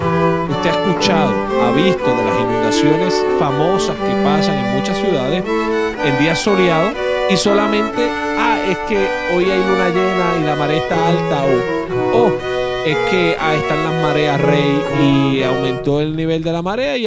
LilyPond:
<<
  \new Staff \with { instrumentName = "violin" } { \time 4/4 \tempo 4 = 121 b'4 d''4 b'4 c''4 | b'4 a'2 d''4~ | d''2. e''8 fis''8 | g''4 fis''8 e''8 d''4 e''4 |
fis''2 g''4 fis''4 | e''4 dis''4 cis''2 | b'4 dis''4 f''4 fis''8 e''8 | dis''4 cis''2 dis''4 | }
  \new Staff \with { instrumentName = "viola" } { \time 4/4 g'4 a'4. g'4 fis'8 | g'4. e'8 fis'4 g'4 | b'2. a'4 | b'4 cis''4 b'4 a'4~ |
a'2 b'4 cis''8 d''8 | cis''4 b'2 ais'4 | fis'4 b'2 cis''4 | b'2 ais'8 gis'8 ais'4 | }
  \new Staff \with { instrumentName = "saxophone" } { \time 4/4 e'4 d'2 c'4 | d'1 | g'2~ g'8 fis'8 e'4 | d'4 cis'4 fis'4 e'4 |
d'2. cis'4 | fis'2 gis'4 fis'8 e'8 | dis'4 fis'4 gis'4 fis'4~ | fis'4 gis'4 e'4 fis'4 | }
  \new Staff \with { instrumentName = "double bass" } { \time 4/4 e4 fis4 g4 a4 | b8 c'8 d'4. c'8 b8 a8 | g2. a4 | b4 ais4 b4 cis'4 |
d'2 b4 ais4~ | ais4 b4 e4 fis4 | b,4 b4 ais8 gis8 ais4 | b4 e4 cis4 fis4 | }
>>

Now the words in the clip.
usted ha escuchado, ha visto de las inundaciones famosas que pasan en muchas ciudades en días soleados y solamente, ah, es que hoy hay luna llena y la marea está alta o, o es que ah, están las mareas rey y aumentó el nivel de la marea y